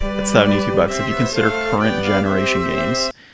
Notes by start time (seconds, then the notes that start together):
0.00 G3 G4 B4 D5
0.88 C4 C5 E5
1.13 B3
1.32 A3 A4 F5
1.79 B3 G4 D5 G5
2.03 F5
2.24 C4 C5 E5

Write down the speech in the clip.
at 72 bucks. If you consider current generation games